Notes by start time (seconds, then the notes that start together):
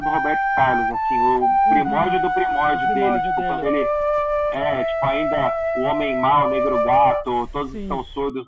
0.00 G5
0.93 A5
1.40 G5
1.83 F#5
3.63 D5
4.57 E5
6.34 D5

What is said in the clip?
do Roberto Carlos, assim, o primórdio do primórdio, Uhum. O primórdio dele. Tipo, dele. quando ele. É, tipo, ainda o Homem Mal, Negro Gato, todos Sim. estão surdos,